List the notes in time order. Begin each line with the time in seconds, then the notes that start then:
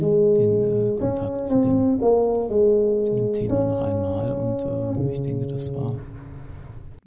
0.00 G#3
1.00 C#4
1.49 C4
2.01 A#3
2.49 G#3
3.49 C#4
4.96 C#3